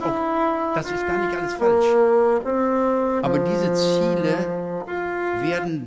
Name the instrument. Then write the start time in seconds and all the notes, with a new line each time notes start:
bassoon
0.00 E4
0.83 F4
1.59 A#3
2.44 C4
3.23 F3
4.86 F4